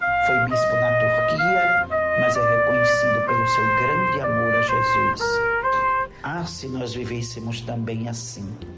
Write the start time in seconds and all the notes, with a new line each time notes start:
0.00 F5
0.49 D#5
1.38 F5
1.90 D#5
2.34 D5
3.27 C5
4.22 D5
4.68 C5
5.19 A#4
5.62 C5